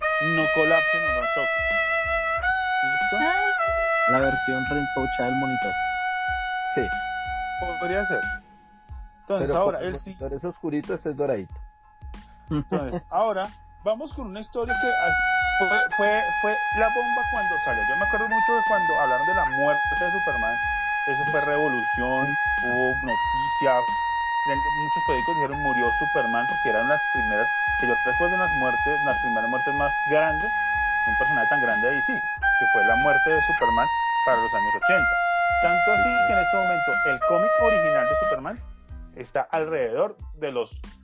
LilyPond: \new Staff \with { instrumentName = "trumpet" } { \time 4/4 \tempo 4 = 50 dis''4 e''4 fis''4 e''8 fis''8~ | fis''2. gis''4~ | gis''1~ | gis''16 fis''4 gis''2 a''8.~ |
a''16 gis''2. ais''8.~ | ais''4~ ais''16 gis''2~ gis''8.~ | gis''2. g''8. gis''16 | ais''4 f''2 dis''4 | }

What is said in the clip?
no colapsen o no choquen. ¿Listo? La versión reencauchada del monitor. sí. Podría ser. Entonces, Pero ahora, el sí. monitor es oscurito, este es doradito. Entonces, ahora vamos con una historia que fue, fue, fue la bomba cuando salió. Yo me acuerdo mucho de cuando hablaron de la muerte de Superman. Eso fue revolución, hubo noticia. Muchos periódicos dijeron murió Superman porque eran las primeras, que yo recuerdo las muertes, las primeras muertes más grandes de un personaje tan grande de DC, que fue la muerte de Superman para los años 80. Tanto así Sí. que en este momento el cómic original de Superman está alrededor de los,